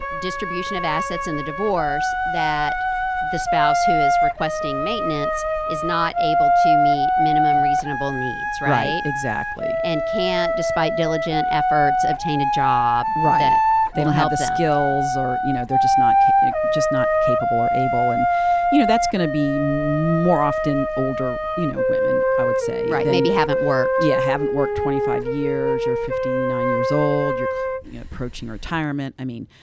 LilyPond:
\new Staff \with { instrumentName = "flute" } { \time 4/4 \tempo 4 = 69 cis''2 fis''2 | f''4 dis''2 f''4 | fis''4 gis''2 e''4~ | e''4 fis''4 gis''4 a''4 |
fis''2 g''4 dis''4 | f''2 dis''2~ | dis''4 c''4 ais'4 c''4 | gis'4 ais'4 c''2 | }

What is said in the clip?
distribution of assets in the divorce that the spouse who is requesting maintenance is not able to meet minimum reasonable needs, right? exactly. And can't despite diligent efforts obtain a job right that they don't have the them. skills or you know they're just not ca- just not capable or able and you know that's going to be more often older you know women i would say Right, than- maybe haven't worked. yeah haven't worked 25 years you're 59 years old you're you know, approaching retirement i mean